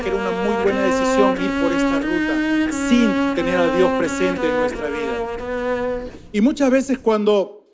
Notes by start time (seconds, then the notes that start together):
0.00 A#3
0.69 C4
1.36 C#4
2.02 D#4
2.70 C#4
3.36 C4
4.05 C#4
4.36 B3
4.74 A#3
5.38 B3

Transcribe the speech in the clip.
que era una muy buena decisión ir por esta ruta, sin tener a Dios presente en nuestra vida. Y muchas veces cuando